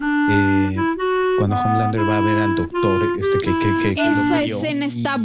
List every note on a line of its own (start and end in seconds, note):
0.00 0.73 D4
0.74 0.96 E4
0.96 1.45 F#4
1.46 1.94 B3
1.94 2.67 E4
2.71 3.19 F4
3.19 3.43 G4
3.43 3.92 E4
3.94 4.44 D4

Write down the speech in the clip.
Eh, cuando Homelander va a ver al doctor, este que, que, que Esa escena está es